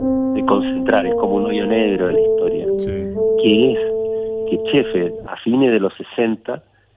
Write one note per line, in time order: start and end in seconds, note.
0.00 1.03 C4
1.03 2.08 A#3
2.10 2.62 A3
2.62 3.14 G3
3.14 5.24 A3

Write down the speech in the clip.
de concentrar, es como un hoyo negro de la historia. Que es que Sheffer, a fines de los 60,